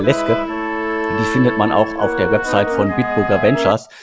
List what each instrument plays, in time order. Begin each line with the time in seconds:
0.00 bassoon G#3, clarinet E4, oboe B4, flute E5
0.46 bassoon A3, oboe A4, flute C#5
1.98 bassoon A#3, oboe F#4
2.42 bassoon B3, clarinet D#4, flute D#5
2.64 bassoon A#3, clarinet C#4
2.87 bassoon G#3, clarinet B3, oboe G#4
3.32 flute E5
3.52 bassoon A#3, clarinet C#4